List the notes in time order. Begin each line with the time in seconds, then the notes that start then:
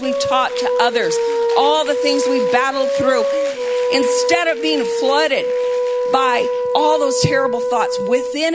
0.00 C#5
0.47 B4
0.90 A#4
1.78 B4
2.68 C#5
3.55 B4
4.43 A#4
5.31 B4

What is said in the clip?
we've taught to others, all the things we've battled through, instead of being flooded by all those terrible thoughts within